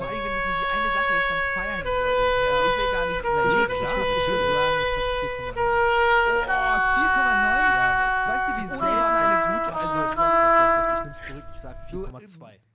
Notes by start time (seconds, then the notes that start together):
0.00 C#5
1.84 B4
3.23 A#4
3.68 B4
5.56 A#4
6.47 F#4
8.79 E4
9.72 D#4
10.15 E4